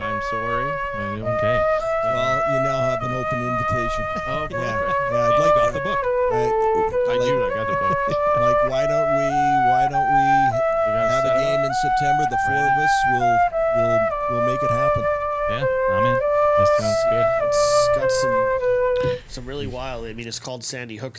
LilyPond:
\new Staff \with { instrumentName = "flute" } { \time 4/4 \tempo 4 = 100 cis''2 dis''4 e''4~ | e''4 dis''2~ dis''8 cis''8~ | cis''8 d''4 cis''8 b'8 a'4 b'8~ | b'8 cis''4 d''4 e''4 fis''8~ |
fis''8 g''4 e''2 fis''8~ | fis''8 g''4. f''8 e''4 d''8~ | d''2 c''4 d''4 | e''4 d''4 c''4 b'4 | }